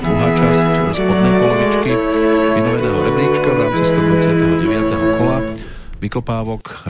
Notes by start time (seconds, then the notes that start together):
0.00 E3 B3 G#4 E5
0.93 F#3 A3 F#4 D5
1.42 G#3
1.86 A3 E4 C#5
2.76 D3 F#4 B4
3.70 E3 G#3 E4
4.63 A2 E3 C#5